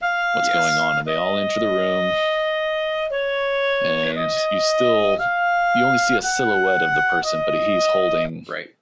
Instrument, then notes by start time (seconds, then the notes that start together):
clarinet
0.00 F5
1.05 D#5
3.10 C#5
4.14 D#5
5.17 F5
6.22 F#5
7.23 D#5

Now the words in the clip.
what's Yes. going on. And they all enter the room. And, And- you still you only see a silhouette of the person, but he's holding Right.